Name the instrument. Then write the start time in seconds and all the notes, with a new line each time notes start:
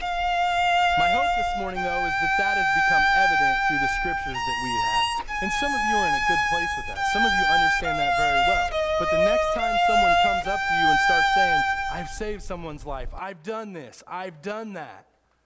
violin
0.00 F5
1.74 G5
4.34 A#5
5.27 G#5
6.94 G5
7.83 F5
8.71 D#5
9.58 F5
10.44 G5